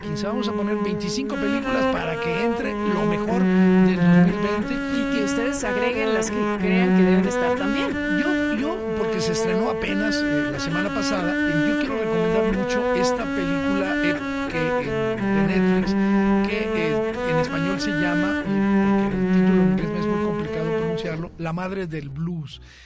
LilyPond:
\new Staff \with { instrumentName = "cello" } { \time 4/4 \tempo 4 = 91 gis2 cis'8 c'8 ais4 | gis4 fis4 f8 gis8 cis'4~ | cis'8 b8 a8 gis8 fis4 b8 cis'8 | d'4 a2 d'4 |
cis'16 d'16 cis'8 d'4 a4 b4 | cis'4 d'8 cis'8 b8 a8 g8 fis8 | g4 a4 b8 cis'8 d'4 | g4 fis4 gis4 a4 | }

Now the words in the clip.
15, vamos a poner 25 películas para que entre lo mejor del 2020. Y que ustedes agreguen las que crean que deben estar también. Yo, yo porque se estrenó apenas eh, la semana pasada, y yo quiero recomendar mucho esta película eh, que en, de Netflix que eh, en español se llama, y porque el título en inglés me es muy complicado pronunciarlo, La Madre del Blues.